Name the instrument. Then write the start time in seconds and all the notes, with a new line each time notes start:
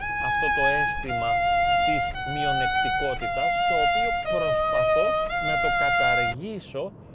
violin
0.00 G#5
1.08 F5
2.13 F#5
3.20 F5
4.25 D#5
5.29 F5